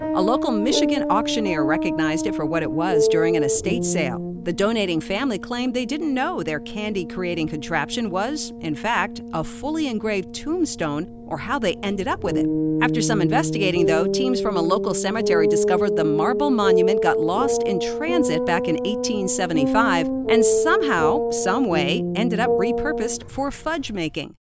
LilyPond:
\new Staff \with { instrumentName = "tuba" } { \time 4/4 \tempo 4 = 83 dis'4 d'4 dis'2 | a4 f4 ais2~ | ais1~ | ais1~ |
ais4 dis2 g4~ | g4 gis2 a4 | ais4 b2 c'4 | a4 ais4 f4 ais4 | }